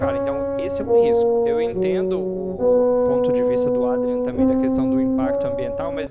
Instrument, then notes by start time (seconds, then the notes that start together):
tuba
0.00 C#4
0.87 A#3
1.74 F#3
2.58 B3
4.37 C4
5.21 C#4